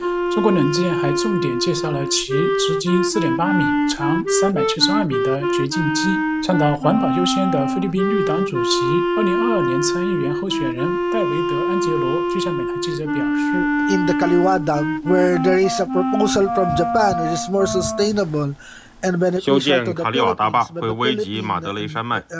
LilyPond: \new Staff \with { instrumentName = "clarinet" } { \time 4/4 \tempo 4 = 106 f'1 | g'4 f'8 e'8 d'4 e'8 g'8 | a'8 d'8 g'8 f'8 dis'4. d'8 | c'2 g'4 f'4~ |
f'2~ f'8 e'8 f'4~ | f'2. d'4~ | d'2 dis'8 d'8 c'8 ais8 | c'4 ais2 a4 | }